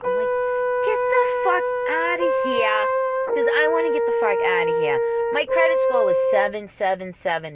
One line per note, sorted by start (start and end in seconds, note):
0.02 2.18 B4
2.18 3.27 C5
3.28 5.46 A#4
5.47 6.54 C5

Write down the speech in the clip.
I'm like, get the fuck out of here because I want to get the fuck out of here. My credit score was 777.